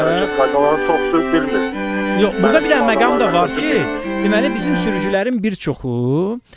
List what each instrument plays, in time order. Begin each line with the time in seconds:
0.00 viola D4, cello D4, violin A4 F#5
0.29 cello C4
0.57 cello B3, violin G4 G5
1.13 viola C4, cello C4, violin E5
1.45 violin A4 F#5
1.71 cello G3, viola D4, violin B4 G5
2.30 cello A3, viola C4, violin A4 F#5
2.57 cello B3, viola D4
2.85 cello C4, viola E4, violin G4 E5
3.15 cello B3, viola D4
3.42 cello A3, viola C4, violin C5 F#5
3.74 viola D4
4.03 cello G3, viola E4, violin G5
4.56 cello F3, viola D4, violin B4
4.89 cello G3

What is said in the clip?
hərəkət qaydalarının çoxusu bilmir. Yox, burada bir Mənim də məqam da var ki, bilmir. deməli bizim sürücülərin bir çoxu